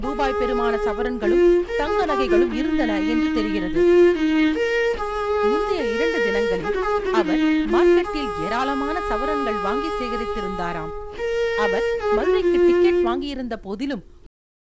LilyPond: \new Staff \with { instrumentName = "viola" } { \time 4/4 \tempo 4 = 145 gis'2. f'4 | ais'8 gis'8 g'8 f'8 dis'2~ | dis'4 f'4 dis'4 ais'4 | gis'2 ais'2 |
gis'16 fis'16 gis'8 fis'16 f'16 dis'4 f'4 gis'8~ | gis'1~ | gis'2. ais'4~ | ais'4 gis'8 fis'8 f'2 | }